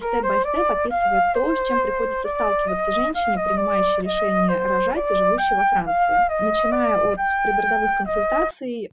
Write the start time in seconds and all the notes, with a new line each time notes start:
0.01 A#4
0.22 C5
0.44 D5
0.89 F5
1.34 C5
2.24 D5
2.67 D#5
3.14 F5
3.36 D#5
3.57 D5
4.04 D#5
4.48 C5
4.95 D5
5.37 G5
5.85 F5
6.28 D#5
6.71 D5
7.16 G5
8.05 D#5